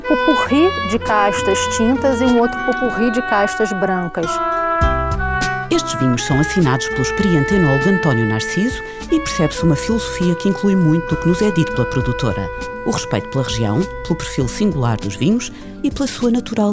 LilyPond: \new Staff \with { instrumentName = "oboe" } { \time 4/4 \tempo 4 = 124 b'4 cis''4 b'2 | ais'4 fis'2.~ | fis'8. e'2 fis'4 e'16~ | e'8. gis'4 a'2~ a'16~ |
a'2~ a'8. cis''4 b'16~ | b'1~ | b'1~ | b'1 | }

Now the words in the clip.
pupurri de castas tintas e um outro pupurri de castas brancas. Estes vinhos são assinados pelo experiente enólogo António Narciso e percebe-se uma filosofia que inclui muito do que nos é dito pela produtora. O respeito pela região, pelo perfil singular dos vinhos e pela sua natural